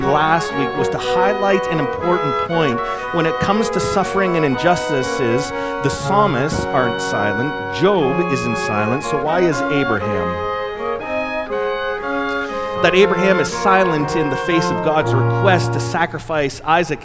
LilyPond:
<<
  \new Staff \with { instrumentName = "oboe" } { \time 4/4 \tempo 4 = 120 cis''2 dis''2 | e''4 fis''8 e''8 dis''4. e''8 | fis''1 | f''4 fis''2. |
gis''2~ gis''8 fis''8 f''4 | dis''2 gis''4 fis''4 | f''4 dis''4 f''4 cis''4 | c''2 ais'2 | }
  \new Staff \with { instrumentName = "saxophone" } { \time 4/4 ais'8 gis'8 fis'2 b'4~ | b'4 cis''4 b'2 | cis''4 b'2 ais'4 | gis'4 ais'2. |
cis''4. c''8 cis''8 dis''8 cis''4 | c''4. cis''8 dis''4 c''4 | cis''4 c''2 ais'4~ | ais'4 a'4 f'2 | }
  \new Staff \with { instrumentName = "trombone" } { \time 4/4 fis'4 cis'8 ais8 b4 fis'4 | gis'4 fis'2 gis'4 | fis'8 e'8 dis'4 cis'2~ | cis'1 |
gis'4. fis'8 f'8 dis'8 f'8 fis'8 | gis'2 dis'4 gis'4~ | gis'2 a'4 f'4 | fis'4 f'8 dis'8 cis'2 | }
  \new Staff \with { instrumentName = "double bass" } { \time 4/4 fis8 gis8 ais8 fis8 b4. ais8 | gis4 ais4 b4 ais8 gis8 | ais4 b4 ais8 b8 cis'4 | cis4 fis2. |
f4 fis8 gis8 ais8 c'8 cis'4 | gis4. ais8 c'4 gis4 | cis'4 gis8 fis8 f4 ais4 | dis4 f4 ais,2 | }
>>